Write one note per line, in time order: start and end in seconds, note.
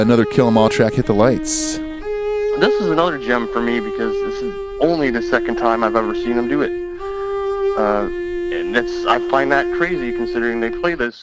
0.00 1.00 G#4
1.03 2.00 D#4
2.00 2.99 G#4
2.99 4.99 G4
5.01 6.99 F4
6.99 7.98 G4
7.98 10.98 F4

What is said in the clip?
another Kill 'Em All track, Hit the Lights. this is another gem for me because this is only the second time I've ever seen them do it. Uh, and that's I find that crazy considering they play this